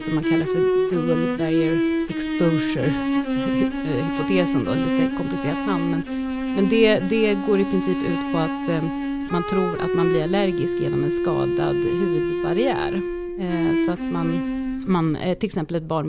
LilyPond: \new Staff \with { instrumentName = "viola" } { \time 4/4 \tempo 4 = 129 dis'8 e'8 fis'4 b4 e'4~ | e'8 dis'4. cis'4 c'4 | cis'2 c'4 cis'4~ | cis'4 c'2 cis'4~ |
cis'1 | gis'4 fis'4 f'2~ | f'1~ | f'4 e'4 c'2 | }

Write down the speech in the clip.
som man kallar för dual barrier exposure eh, hypotesen då, lite komplicerat namn, men, men det, det går i princip ut på att eh, man tror att man blir allergisk genom en skadad hudbarriär. Eh, så att man, man, eh, till exempel ett barn